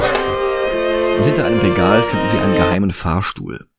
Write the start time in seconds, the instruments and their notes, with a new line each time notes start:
0.00 cello C4, viola G4, violin C5 D#5
0.33 cello A#3
0.71 cello A3, viola F4
1.39 cello A#3, violin D5
1.75 violin A#4
2.08 cello C4, viola D#4, violin D#5
2.41 violin A4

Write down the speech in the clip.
und hinter einem Regal finden sie einen geheimen Fahrstuhl.